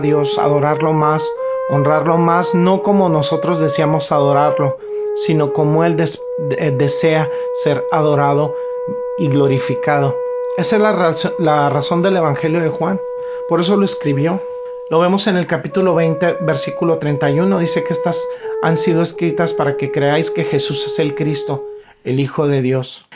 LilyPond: \new Staff \with { instrumentName = "horn" } { \time 4/4 \tempo 4 = 88 gis'4 ais'4 c''4 ais'4 | gis'8 cis''4. c''4 gis'4~ | gis'4 b'2.~ | b'1~ |
b'1~ | b'2. cis''4~ | cis''4 b'2 a'4 | gis'1 | }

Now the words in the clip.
Dios, adorarlo más, honrarlo más, no como nosotros deseamos adorarlo, sino como Él desea ser adorado y glorificado. Esa es la, razón del Evangelio de Juan. Por eso lo escribió. Lo vemos en el capítulo 20, versículo 31. Dice que estas han sido escritas para que creáis que Jesús es el Cristo, el Hijo de Dios.